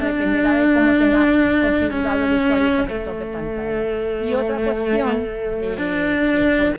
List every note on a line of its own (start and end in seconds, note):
0.00 1.90 D4
1.90 2.87 C#4
2.88 5.77 A3
5.77 6.73 D4